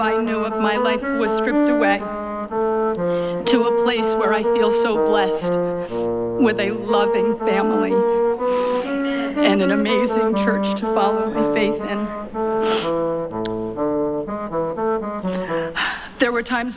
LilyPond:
\new Staff \with { instrumentName = "bassoon" } { \time 4/4 \tempo 4 = 122 a8 gis8 a8 b8 cis'8 a8 d'4 | gis4 a4 f4 ais4 | a4 ais4 dis4 f4 | ais,2 ais4 a4 |
ais4 b4 cis'4 d'8 cis'8 | b8 a8 g4 a4 d4 | gis4 a4 e4 a,4 | d4 gis8 e8 a8 gis8 fis8 e8 | }